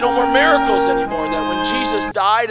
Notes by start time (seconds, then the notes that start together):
0.00 A#3 C#4 A#4 G5
1.05 G#3 D#4 C5 G#5